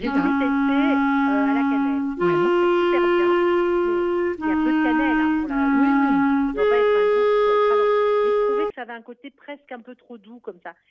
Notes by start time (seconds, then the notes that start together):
0.03 C#4
2.17 F4
4.37 D#4
5.46 C#4
6.54 G#4